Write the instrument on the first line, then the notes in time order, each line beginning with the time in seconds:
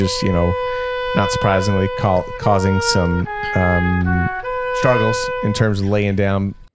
oboe
0.00 B4
2.41 A#4
3.25 G#4
4.04 F#4
4.43 B4